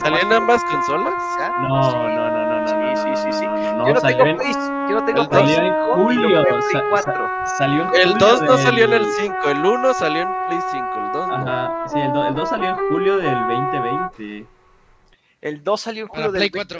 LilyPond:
\new Staff \with { instrumentName = "trombone" } { \time 4/4 \tempo 4 = 136 f'1 | dis'1~ | dis'2 cis'2 | dis'2 gis'2 |
fis'1 | gis'4 fis'2.~ | fis'2 e'4 d'4 | e'8 fis'8 g'4 fis'2 | }